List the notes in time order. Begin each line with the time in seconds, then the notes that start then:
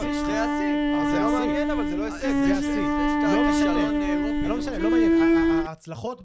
0.01 D4
2.22 C#4
2.61 D4
4.78 E4